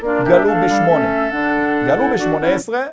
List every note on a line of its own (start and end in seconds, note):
0.00 0.43 A#3
0.00 0.88 D4
0.00 0.24 F4
0.00 0.24 D5
0.24 0.46 G4
0.24 0.46 E5
0.46 0.68 A3
0.46 2.61 A4
0.46 0.87 F5
0.68 0.88 G3
0.87 1.31 A3
0.87 1.31 C#4
0.87 1.30 E5
1.30 2.17 D3
1.30 1.94 D4
1.30 2.60 F#5
1.94 2.16 E4
2.16 2.39 D4
2.16 2.38 F#4
2.38 2.62 C#4
2.38 2.60 E4